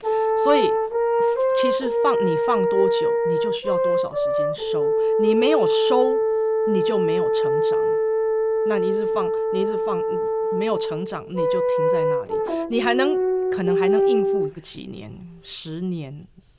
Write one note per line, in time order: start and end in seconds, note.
0.02 0.91 A4
0.91 1.35 A#4
1.35 1.81 C5
1.82 3.63 A#4
3.63 4.08 C5
4.12 4.57 D5
4.58 11.34 A4
11.34 12.25 B4
12.29 12.48 A4
12.48 12.70 E4
12.71 13.62 F#4
13.62 14.53 G4